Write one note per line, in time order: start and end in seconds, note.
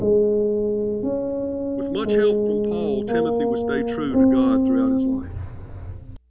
0.00 1.02 G#3
1.02 2.04 C#4
2.04 3.08 G#3
3.08 4.11 A#3
4.13 5.16 C4